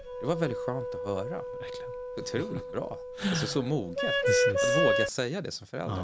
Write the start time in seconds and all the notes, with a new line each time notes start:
0.00 B4
3.95 C#5
4.23 B4
4.54 C#5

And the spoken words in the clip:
Det var väldigt skönt att höra. verkligen. Otroligt bra. Alltså så moget. Precis. Att våga säga det som förälder.